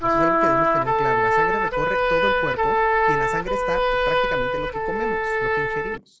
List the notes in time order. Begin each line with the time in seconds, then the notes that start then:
0.00 E4
0.85 A4
1.71 B4
2.57 A4
3.46 B4
4.73 A4